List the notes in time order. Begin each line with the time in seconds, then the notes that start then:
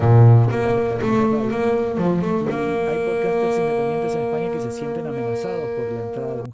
0.00 A#2
0.50 A#3
1.01 A3
1.50 A#3
1.97 F3
2.21 A3
2.50 A#3